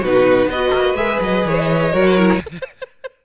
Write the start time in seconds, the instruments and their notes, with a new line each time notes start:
0.00 cello B2, viola D#4, violin F#4 B4
0.46 cello B3, violin B4 D#5
0.53 viola F#4
0.73 cello A#3
0.94 cello G#3, viola G#4, violin E5
1.20 cello F#3, violin D#5
1.45 cello E3, violin C#5
1.92 cello F#3, viola F#4, violin A#4
2.16 viola E4